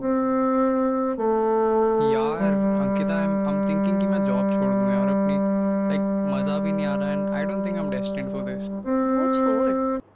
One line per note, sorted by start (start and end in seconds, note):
0.00 1.17 C4
1.17 2.34 A3
2.37 8.83 G3
8.83 10.00 C4